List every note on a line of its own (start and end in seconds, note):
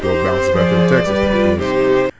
0.00 0.26 D#4
0.00 0.54 G4
0.00 1.05 C5
0.00 0.55 C5
0.28 0.51 C4
0.51 1.03 F3
0.51 1.05 G#4
0.51 1.59 D5
1.05 1.57 G3
1.05 1.31 G4
1.05 1.58 B4
1.32 1.58 F4
1.57 2.09 C3
1.57 2.10 D#4
1.57 2.10 G4
1.57 2.10 C5